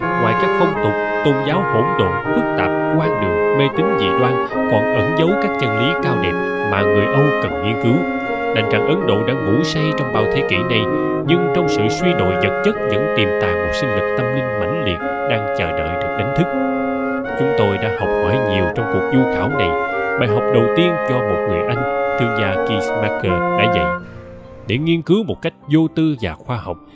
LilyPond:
<<
  \new Staff \with { instrumentName = "trumpet" } { \time 4/4 \tempo 4 = 80 cis''4 c''4 ais'2 | c''4 cis''4 dis''4 f''4 | gis''4 dis''4 f''2 | dis''2. f''4~ |
f''4 dis''2. | f''2. fis''4 | gis''4 fis''4 f''4 dis''4~ | dis''4 f''4 fis''4 f''4 | }
  \new Staff \with { instrumentName = "horn" } { \time 4/4 gis'2. g'4 | gis'4 g'4 gis'2~ | gis'2. ais'4~ | ais'4 gis'4 fis'4 gis'4 |
cis''4 c''2. | cis''1 | c''4 ais'4 gis'8 ais'8 c''4~ | c''4 cis''2 c''4 | }
  \new Staff \with { instrumentName = "trombone" } { \time 4/4 f'4 dis'4 f'4 dis'4~ | dis'4 cis'4 dis'4 cis'4~ | cis'4 c'4 cis'2~ | cis'4 c'8 ais8 c'4 cis'4 |
gis'1~ | gis'2. ais'4 | dis'4 cis'8 dis'8 f'8 g'8 gis'4~ | gis'2 cis'8 dis'8 f'4 | }
  \new Staff \with { instrumentName = "tuba" } { \time 4/4 f8 g8 gis4 cis4 dis4 | gis4 ais4 c'4 cis'4 | f8 fis8 gis4 cis'8 c'8 ais8 gis8 | fis8 dis8 gis8 fis8 f8 dis8 cis8 dis8 |
f8 fis8 gis2. | cis'2 c'4 ais4 | gis4 ais8 c'8 cis'4 gis4~ | gis4 cis'4 ais4 f4 | }
>>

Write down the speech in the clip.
ngoài các phong tục tôn giáo hỗn độn, phức tạp quan đường, mê tín dị đoan còn ẩn giấu các chân lý cao đẹp mà người âu cần nghiên cứu. Đành rằng ấn độ đã ngủ say trong bao thế kỷ này, nhưng trong sự suy đồi vật chất vẫn tiềm tàng một sinh lực tâm linh mãnh liệt đang chờ đợi được đánh thức. Chúng tôi đã học hỏi nhiều trong cuộc du khảo này. Bài học đầu tiên do một người anh, thương gia keith marker đã dạy. Để nghiên cứu một cách vô tư và khoa học